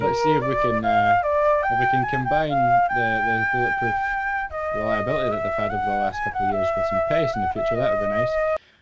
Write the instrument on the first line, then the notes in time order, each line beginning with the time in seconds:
flute
0.00 A#4
0.40 D5
0.82 F5
1.22 D5
1.63 G5
2.02 G#5
2.24 G5
2.49 F5
2.88 G5
4.50 D#5
5.31 E5
5.69 F#5
6.12 G#5
6.32 F#5
6.51 E5
7.32 F#5
7.55 E5
7.75 D#5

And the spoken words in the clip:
let's see if we can uh, if we can combine the the bulletproof reliability that they've had over the last couple of years with some pace in the future. That would be nice,